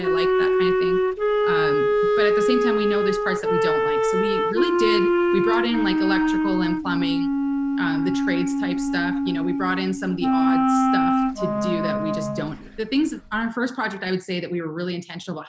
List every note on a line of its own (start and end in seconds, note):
0.00 1.13 F#4
1.16 3.41 G#4
3.41 4.54 A4
4.54 5.67 F4
5.69 6.81 D#4
6.81 10.19 C#4
10.19 11.33 C4
11.34 12.47 G#3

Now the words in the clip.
I like that kind of thing. Um, but at the same time, we know there's parts that we don't like. So we really did, we brought in like electrical and plumbing, um, the trades type stuff. You know, we brought in some of the odd stuff to do that we just don't. The things on our first project, I would say that we were really intentional about